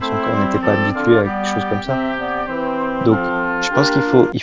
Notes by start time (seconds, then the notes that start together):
0.00 A3 C4 E4 C5
0.31 G3
0.61 F3 A4 D5
0.93 D3 F4
1.23 G3 B3 G4
1.84 C3 C4 E5
2.17 B3 D5
2.46 E3 C4 C5
3.08 F3 F4 A4
3.69 A#3 D4 G4
4.04 F4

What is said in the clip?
son corps n'était pas habitué à quelque chose comme ça. Donc, je pense qu'il faut, il